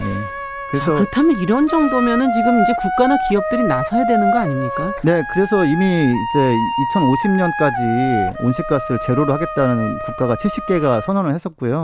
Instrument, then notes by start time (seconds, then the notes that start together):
flute
0.00 C#5
1.66 D#5
2.23 F5
2.77 F#5
3.33 D#5
3.90 F5
4.44 C#5
5.04 G#5
6.12 A#5
7.22 G#5
7.74 F#5
8.33 D#5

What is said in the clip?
예. 그래서 자, 그렇다면 이런 정도면은 지금 이제 국가나 기업들이 나서야 되는 거 아닙니까? 네, 그래서 이미 이제 2050년까지 온실가스를 제로로 하겠다는 국가가 70개가 선언을 했었고요.